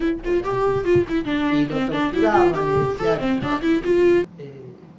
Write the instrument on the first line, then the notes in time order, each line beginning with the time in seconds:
viola
0.00 E4
0.24 F4
0.44 G4
0.84 F4
1.08 E4
1.25 D4
1.70 C4
1.91 D4
2.14 E4
2.32 F4
2.53 G4
2.99 A4
3.18 C4
3.43 D4
3.61 E4
3.83 F4